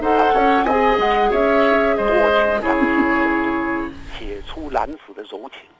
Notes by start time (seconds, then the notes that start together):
0.00 D#4 A4 C5 F#5
0.33 C#4 C#5
0.63 C4 G#4 D#5 G#5
0.98 G#3 F#5
1.30 C#4 C#5 E5
1.96 G#3 C5 D#5
2.61 C#3 E4 G#4 C#5